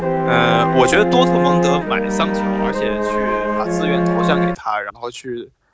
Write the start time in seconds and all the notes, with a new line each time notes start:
0.00 E3 C4 G4 C5
0.90 F3 F4 G#4
1.81 G3 A#3 D#4 A#4
2.71 G#3 C5
3.63 F3 F4 C#5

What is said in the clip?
嗯，我觉得多特蒙德买桑乔，而且去把资源投向给他，然后去，